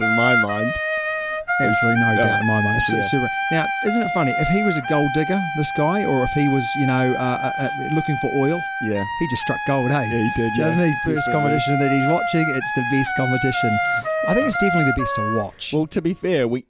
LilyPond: \new Staff \with { instrumentName = "trumpet" } { \time 4/4 \tempo 4 = 124 f''4 dis''2 f''4 | g''4 gis''4 g''2 | f''2 g''2~ | g''1~ |
g''2~ g''8 ais''4 gis''8~ | gis''2. f''4~ | f''2 gis''4 fis''4 | f''4 dis''4 f''4 cis''4 | }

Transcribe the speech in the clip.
in my mind. Absolutely no doubt in my mind. It's yeah. super. Now, isn't it funny if he was a gold digger, this guy, or if he was, you know, uh, uh, uh, looking for oil? Yeah. He just struck gold, hey? Yeah, he did, Do you know yeah, what I mean? First definitely. competition that he's watching, it's the best competition. I think it's definitely the best to watch. Well, to be fair, we